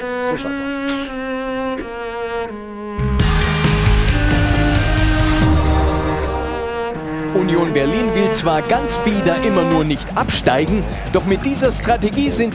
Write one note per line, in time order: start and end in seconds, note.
0.00 0.36 B3
0.37 1.06 C#4
1.06 1.78 C4
1.80 2.49 A#3
2.49 4.09 G#3
4.10 4.82 D4
4.84 5.52 D#4
5.52 6.24 D#3
6.25 6.94 A#3
6.94 7.66 D#3
7.68 8.39 A3
8.40 9.12 A#3
9.12 9.83 C4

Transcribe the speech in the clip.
So schaut's aus. Union Berlin will zwar ganz bieder immer nur nicht absteigen, doch mit dieser Strategie sind